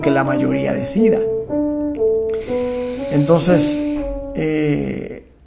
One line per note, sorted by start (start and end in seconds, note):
0.00 0.25 E4
0.25 0.49 D4
0.49 0.97 C#4
0.97 1.46 A3
1.49 1.96 D4
1.96 2.46 A3
2.47 2.97 B3
2.97 3.46 C#4
3.48 3.95 D4
3.95 4.45 C#4